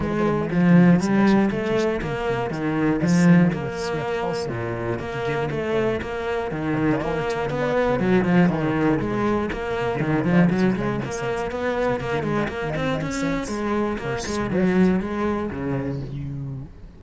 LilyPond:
\new Staff \with { instrumentName = "cello" } { \time 4/4 \tempo 4 = 120 gis4 f4 g4 a4 | ais4 dis4 f4 ais4~ | ais4 ais,4 ais4 a4 | ais4 dis4 ais4 b4 |
fis8 f8 dis4 gis4 ais4 | dis8 f8 fis8 gis8 ais4 b4 | ais8 gis8 ais8 c'8 cis'4 gis4 | ais8 gis8 fis4 gis4 cis4 | }